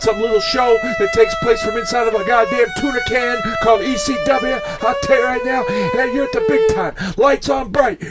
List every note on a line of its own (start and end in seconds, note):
0.00 2.12 E5
2.12 2.64 C#5
2.64 3.17 F#5
3.19 3.72 E5
3.72 4.78 D5
4.79 5.32 C#5
5.33 6.36 B4
6.36 6.90 A4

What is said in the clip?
some little show that takes place from inside of a goddamn tuna can called ECW. I'll tell you right now, hey, you're at the big time. Lights on bright.